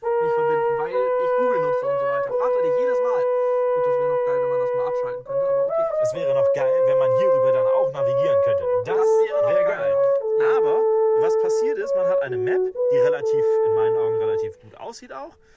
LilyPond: \new Staff \with { instrumentName = "horn" } { \time 4/4 \tempo 4 = 132 ais'2 b'2 | cis''4 b'2.~ | b'2.~ b'8 cis''8~ | cis''8 e''8 dis''8 cis''4 c''4.~ |
c''4. cis''4. b'8 a'8~ | a'8 d''4 cis''4 a'4.~ | a'2 cis''4 fis'4 | b'4 a'2. | }